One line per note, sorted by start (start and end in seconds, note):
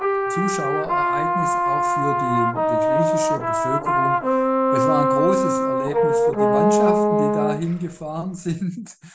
0.00 0.85 G4
0.88 2.55 F4
2.55 3.39 D#4
3.39 3.81 E4
3.85 4.21 F4
4.21 5.90 C4
5.90 6.33 A#3
6.33 7.60 G#3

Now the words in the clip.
Zuschauerereignis auch für die, die griechische Bevölkerung. Es war ein großes Erlebnis für die Mannschaften, die da hingefahren sind,